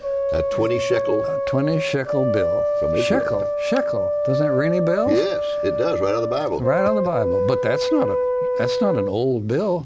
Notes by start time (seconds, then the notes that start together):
0.00 C#5
2.05 D5
6.62 C5
7.11 B4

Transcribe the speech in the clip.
A 20 shekel. a 20 shekel bill. From Israel. shekel. Shekel. Doesn't that ring any bells? Yes, it does, right out of the Bible. Right on the Bible. But that's not a that's not an old bill.